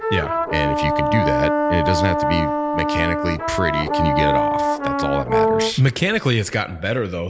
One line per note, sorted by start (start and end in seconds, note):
0.00 0.23 A4
0.24 0.48 E4
0.49 3.39 D4
3.39 3.85 E4
3.88 4.78 D4
4.78 5.25 C#4
5.25 5.72 A3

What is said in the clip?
Yeah. And if you can do that, and it doesn't have to be mechanically pretty, can you get it off? That's all that matters. Mechanically, it's gotten better though.